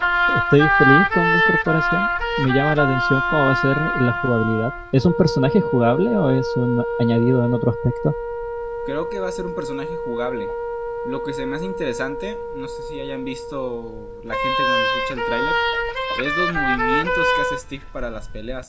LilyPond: \new Staff \with { instrumentName = "oboe" } { \time 4/4 \tempo 4 = 109 f'4 g'4 a'4 f'4 | ais'8 g'8 f'2.~ | f'4 ais'2.~ | ais'1~ |
ais'1~ | ais'1~ | ais'2 c''4. ais'8~ | ais'4 c''8 d''8 g'8 a'8 b'4 | }